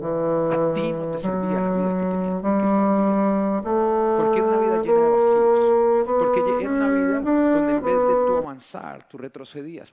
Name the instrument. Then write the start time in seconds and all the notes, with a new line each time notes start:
bassoon
0.00 E3
1.22 F#3
2.42 G3
3.64 A3
4.86 A#3
6.05 B3
6.62 C#4
7.24 D4
7.81 B3